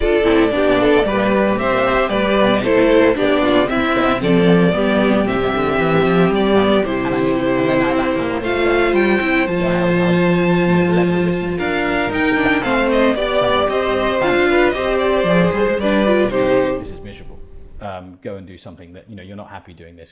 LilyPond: <<
  \new Staff \with { instrumentName = "violin" } { \time 4/4 \tempo 4 = 114 d''2. e''4 | d''4 c''4 d''4 e''4 | d''2 e''2 | d''4 c''2. |
f''4 g''4 a''2~ | a''2 f''4 g''4 | f''8 dis''8 d''4 dis''4 f''4 | dis''8 d''4 c''8 d''4 c''4 | }
  \new Staff \with { instrumentName = "violin" } { \time 4/4 a'4 g'8 a'8 b'4 c''4 | b'4 a'4 g'8 f'8 e'4 | a'4 g'2.~ | g'1 |
c''1~ | c''2 ais'2 | c''4 d''4 c''4. b'8 | c''2 b'4 g'4 | }
  \new Staff \with { instrumentName = "viola" } { \time 4/4 f'8 e'8 d'4 g'2~ | g'4 e'4 d'4 c'4~ | c'4 b4 c'2~ | c'8 b8 e'2. |
f'4. e'8 f'2~ | f'2. dis'8 d'8 | c'4 g'2 f'4 | g'4 gis'4 d'8 f'8 dis'4 | }
  \new Staff \with { instrumentName = "cello" } { \time 4/4 d'8 c'8 b4 g4 c'4 | g4 a4 b4 c'4 | f4 g4 c8 d8 e8 f8 | g4 c2 c'8 ais8 |
a4 g8 c'8 f2~ | f2 d'4 dis'4 | a4 b4 c'4 d'4 | c'4 f8 g16 gis16 g4 c4 | }
>>